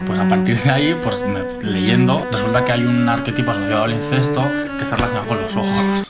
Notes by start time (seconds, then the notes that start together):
0.00 F#3
0.57 B3
1.63 F#3
2.21 B3
2.73 C#4
3.29 D4
3.86 D3
4.40 D4
4.66 C#4
4.95 B3
5.23 A3
5.50 G3